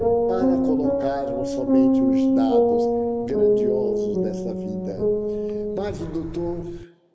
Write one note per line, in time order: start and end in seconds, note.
0.00 0.39 A#3
0.39 0.81 C4
0.83 1.66 C#4
1.67 2.48 C4
2.48 3.32 A#3
3.33 4.13 G#3
4.13 4.96 F#3
4.98 5.82 G#3